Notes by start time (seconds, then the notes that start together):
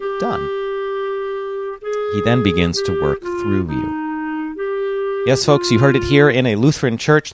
0.00 G4
1.81 G#4
2.73 G4
3.21 F4
3.64 D#4
4.55 G4
5.44 F4